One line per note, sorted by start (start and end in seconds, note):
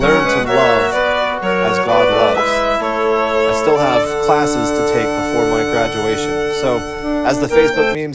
0.00 0.23 F#3
0.00 0.44 C#4
0.00 0.23 A#4
0.00 0.46 F#5
0.23 0.47 G#3
0.23 0.47 B4
0.44 0.93 A#3
0.44 2.31 F#4
0.44 0.92 C#5
0.44 0.91 E5
0.91 1.40 B3
0.91 1.38 B4
0.91 1.38 D5
1.41 1.87 F#3
1.41 1.86 A#4
1.41 1.88 C#5
1.86 2.10 B3
1.86 2.79 B4
1.86 2.34 D5
2.10 2.33 A3
2.33 2.78 G#3
2.33 3.73 E4
2.33 2.81 E5
2.78 3.72 A3
2.78 7.48 A4
2.78 3.75 C#5
3.73 7.01 D3
3.73 7.95 D4
3.73 4.06 D5
4.06 7.46 F#5
7.01 7.48 D4
7.49 7.73 A#3
7.49 7.72 A#4
7.49 7.95 G5
7.73 7.95 A3
7.73 7.95 C5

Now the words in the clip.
learn to love as God loves. I still have classes to take before my graduation. So, as the Facebook meme